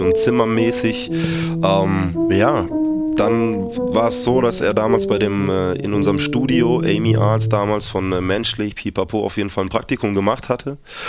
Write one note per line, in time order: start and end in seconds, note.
0.00 0.54 A3
0.54 1.06 B3
1.06 2.14 E3
2.14 2.68 E4
2.70 3.21 D#4
3.21 3.75 A#3
3.75 4.29 B3
4.31 4.85 F#3
4.85 5.37 G3
5.37 5.91 C#3
5.92 6.46 D3
6.49 7.03 E3
7.03 7.57 A2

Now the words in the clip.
und Zimmermäßig. Ähm, ja, dann war es so, dass er damals bei dem äh, in unserem Studio, Amy Arts damals von äh, Menschlich, Pipapo auf jeden Fall ein Praktikum gemacht hatte.